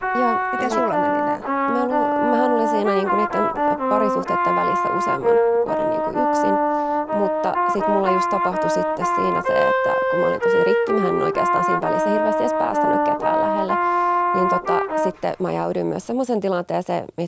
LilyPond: \new Staff \with { instrumentName = "trombone" } { \time 4/4 \tempo 4 = 127 fis'4. e'8 d'4 cis'4 | d'2 g'8 f'8 e'8 d'8 | c'4 f'2 ais4 | dis'4 d'2 dis'4 |
f'8 dis'8 f'4 dis'4 f'4 | c''2 ais'4 g'4 | f'4 dis'2 d'4 | dis'4 f'2 g'8 dis'8 | }